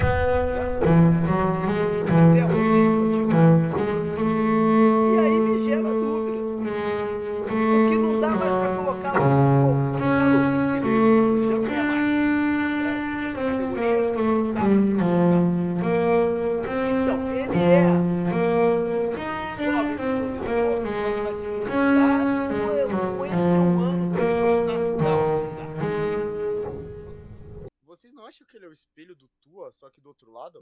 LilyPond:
\new Staff \with { instrumentName = "double bass" } { \time 4/4 \tempo 4 = 72 b4 e8 fis8 gis8 e8 a4 | e8 gis8 a2. | gis4 a4 fis4 cis4 | cis'4 a4 d'2 |
c'8 ais8 a8 g8 f4 ais4 | c'4 f4 ais4 dis'8 d'8 | c'8 ais8 gis4 cis'4 gis8 fis8 | f4 ais4 dis4 gis4 | }